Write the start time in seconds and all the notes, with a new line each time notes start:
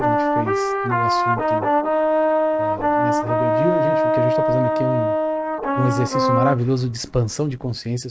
0.00 D4
0.46 G4
0.90 F4
1.39 D#4
1.63 D4
1.84 D#4
2.81 D4
3.26 D#4
5.63 C#4
6.10 C4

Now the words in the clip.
a gente fez no assunto é, nessa rebeldia. A gente, o que a gente está fazendo aqui é um, um exercício maravilhoso de expansão de consciência,